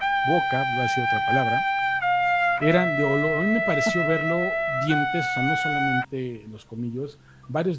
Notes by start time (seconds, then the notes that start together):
0.00 G5
2.01 F5
2.61 E5
4.88 F#5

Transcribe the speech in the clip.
boca, voy a decir otra palabra, eran, de- a mí me pareció verlo dientes, o sea, no solamente los comillos, varios